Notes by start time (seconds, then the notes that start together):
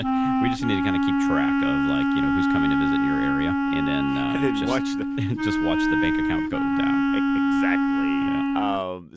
0.00 C4
0.59 C#4
5.35 D#4
6.50 C#4